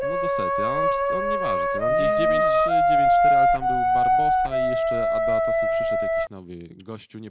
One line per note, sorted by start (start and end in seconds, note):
0.00 1.79 C#5
1.79 2.68 D#5
2.68 3.57 F5
3.59 4.48 F#5
4.49 6.27 E5